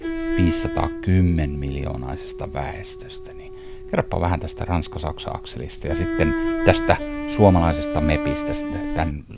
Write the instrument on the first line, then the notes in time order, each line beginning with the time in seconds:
viola
0.02 E4
1.07 F#4
5.88 E4
6.97 D4